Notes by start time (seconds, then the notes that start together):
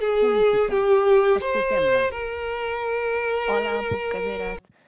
0.00 G#4
0.70 G4
1.41 C5
2.10 A#4